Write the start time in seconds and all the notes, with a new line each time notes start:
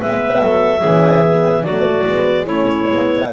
0.00 G#3 B3 B4 E5
0.41 F#3 A4
0.79 E3 C#4 G#4
1.23 B3
1.63 F#3 A3 F#4 D5
2.06 G#3 B3
2.44 A3 C#4 E4 C#5
2.87 G#3 B3